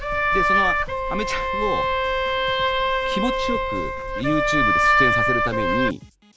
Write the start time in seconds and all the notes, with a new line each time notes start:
0.00 D5
0.87 C5
4.23 D5
5.51 C5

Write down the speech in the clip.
でそのアメちゃんを 気持ちよく YouTube で出演させるために